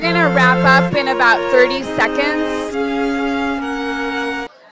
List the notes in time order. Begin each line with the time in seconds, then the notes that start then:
0.00 F3 A4 C5 F5
0.90 A#3 F4 A#4 C#5
1.80 C4 D#4 G#4 D#5
2.70 C#4 F5
3.57 A#3 A#4 F#5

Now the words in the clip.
going to wrap up in about 30 seconds.